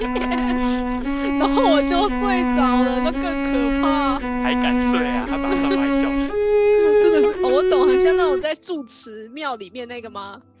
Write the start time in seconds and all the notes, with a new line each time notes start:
0.00 B3
1.03 C#4
2.08 B3
3.13 C#4
4.21 B3
5.26 C#4
6.28 G#4
7.34 F#4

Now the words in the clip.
眼，然后我就睡着了，那更可怕。还敢睡啊？他马上把你叫醒。真的是，哦，我懂，很像那种在住持庙里面那个吗？